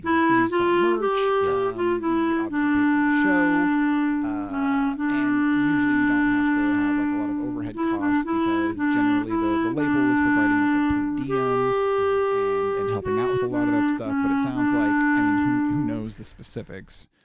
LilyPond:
\new Staff \with { instrumentName = "clarinet" } { \time 4/4 \tempo 4 = 120 e'4 f'4 g'4. f'8 | e'4 d'2.~ | d'4 cis'4 d'2~ | d'2.~ d'8 e'8 |
d'8 e'4 d'4 e'4 d'8~ | d'2~ d'8 g'4.~ | g'2 fis'4 d'4 | cis'4 d'2. | }